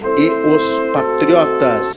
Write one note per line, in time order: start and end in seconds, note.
0.00 1.93 A3
0.00 1.93 C4
0.00 0.99 E4
0.00 0.97 C5
0.97 1.93 F#4
0.97 1.93 A4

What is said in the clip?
e os patriotas.